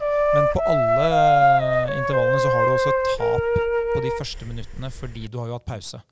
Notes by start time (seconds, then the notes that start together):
0.00 D5
0.56 E5
1.09 F5
1.59 D#5
1.86 C#5
2.11 C5
3.18 A#4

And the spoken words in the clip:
Men på alle intervallene så har du også tap på de første minuttene fordi du har jo hatt pause.